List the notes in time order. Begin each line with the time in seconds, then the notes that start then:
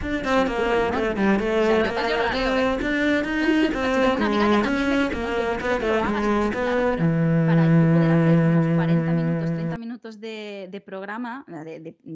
0.01 D4
0.24 C4
0.47 A#3
0.94 A3
1.16 G3
1.39 A3
1.86 A#3
2.32 C4
2.81 D4
3.24 D#4
3.74 C4
4.18 G#3
4.64 C#4
5.13 A#3
5.60 B3
5.81 A3
6.06 G#3
6.53 B3
6.98 E3